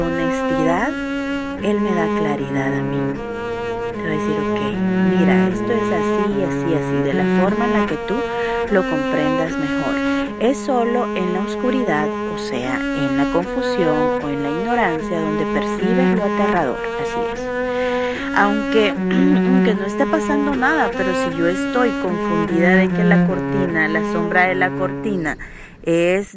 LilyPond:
\new Staff \with { instrumentName = "cello" } { \time 4/4 \tempo 4 = 76 c'4 cis'4 gis4 cis4 | ais4 gis4 fis4 gis4 | cis4 fis8 gis8 ais4 c'4 | cis'4 gis2. |
cis'4 b4 ais4 gis4 | fis8 gis8 ais4 b4 cis'4 | fis4 gis4 ais8 c'8 cis'4 | gis8 fis8 f8 cis8 gis4 cis4 | }